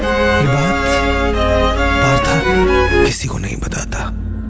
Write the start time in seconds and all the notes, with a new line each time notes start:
0.00 G#3 G#4 C5 F#5
0.44 C#4 C#5 F5
1.33 C4 D#5
1.75 C#4 C#5 F5
2.23 A#3 C#4 F#5
2.41 F#3 F#4 B4
2.55 A#4
2.63 C#4 B4 G#5
2.88 C#3 F4 G#4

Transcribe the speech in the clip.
ये बात पार्था किसी को नहीं बताता।